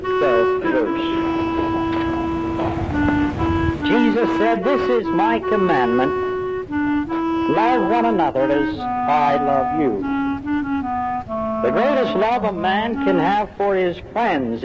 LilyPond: \new Staff \with { instrumentName = "clarinet" } { \time 4/4 \tempo 4 = 144 fis'4. e'16 dis'16 e'2~ | e'2. d'4 | e'4 d'4 e'4 fis'4 | e'4 fis'2. |
d'4 e'2. | dis'4 b2. | cis'4 d'8 cis'8 b4 a4~ | a4. gis16 fis16 gis4 cis'4 | }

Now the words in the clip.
12th verse. Jesus said, This is my commandment Love one another as I love you. The greatest love a man can have for his friends